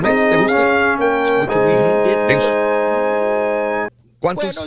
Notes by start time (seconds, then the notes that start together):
0.00 C4 D#4 G#4 D#5
0.48 C#4 F5
0.98 A#3 A#4 G5
1.47 G#3 D#4 C5 G#5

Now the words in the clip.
mes, ¿te gusta? 8 mil. 10 mil bueno,